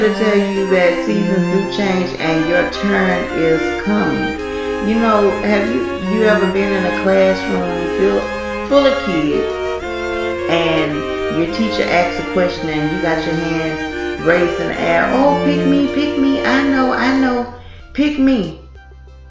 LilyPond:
<<
  \new Staff \with { instrumentName = "violin" } { \time 4/4 \tempo 4 = 110 ais''2 a''2 | g''4 dis''4 f''4 g''4 | gis''2. ais''4 | gis''4 fis''4 gis''2 |
f''4 dis''4 f''4 cis''4 | dis''4 f''2 g''4~ | g''2. f''8 dis''8 | d''8 dis''8 d''2. | }
  \new Staff \with { instrumentName = "violin" } { \time 4/4 d''4 c''2. | d''4 c''4. ais'4. | gis'4 c''4 cis''2 | c''4 ais'4 gis'4 c''4 |
cis''4 a'8 ais'8 c''4. ais'16 gis'16 | g'4 c''4 ais'2~ | ais'2 dis''8 d''8 c''8 ais'8 | a'4 ais'2. | }
  \new Staff \with { instrumentName = "viola" } { \time 4/4 g'4 e'16 g'16 e'8 f'2 | d'4 g'4 f'4 dis'4~ | dis'2 f'4 fis'8 f'8 | dis'4 cis'4 dis'4 gis'4~ |
gis'4 fis'4 f'2 | dis'2 d'4 dis'4~ | dis'4. f'8 g'4 c'4 | f'1 | }
  \new Staff \with { instrumentName = "cello" } { \time 4/4 g4 c'4 f4 c4 | b4 c'4 d'4 dis'4 | c'4 gis4 cis'4 fis4 | gis4 ais4 c'4 gis4 |
cis'4 ais4 a4 ais4 | c'8 ais8 gis4 ais4 dis4~ | dis4 dis'8 d'8 c'8 ais8 a8 g8 | f4 ais2. | }
>>